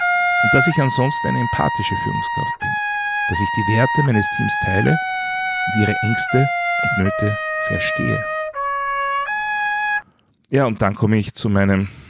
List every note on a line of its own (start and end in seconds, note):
0.00 0.71 F5
0.71 2.56 A#5
2.60 3.33 G#5
3.33 4.07 A#5
4.12 4.85 G#5
4.85 6.28 F#5
6.28 7.02 F5
7.04 8.52 D#5
8.54 9.26 C#5
9.26 10.00 G#5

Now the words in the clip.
Und dass ich ansonsten eine empathische Führungskraft bin, dass ich die Werte meines Teams teile und ihre Ängste und Nöte verstehe. Ja, und dann komme ich zu meinem